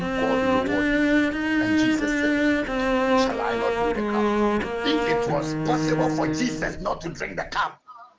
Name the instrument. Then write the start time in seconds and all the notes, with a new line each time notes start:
cello
0.00 C4
0.67 D4
1.32 D#4
1.98 D4
2.67 C4
3.30 A#3
3.95 G#3
4.62 A#3
5.30 D#3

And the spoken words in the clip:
God will reward you. And Jesus said, Shall I not drink the cup? If it was possible for Jesus not to drink the cup,